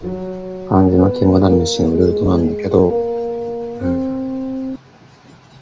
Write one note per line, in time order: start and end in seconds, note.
0.03 0.96 F#3
0.96 1.44 B3
1.46 1.91 A#3
1.91 2.86 G#3
2.88 3.80 A#3
3.80 4.75 C4